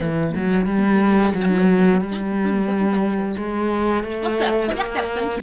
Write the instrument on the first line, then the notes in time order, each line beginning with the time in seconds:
cello
0.00 E3
0.35 F#3
0.66 G3
1.34 F#3
2.00 G3
3.36 G#3
4.03 A3
4.72 A#3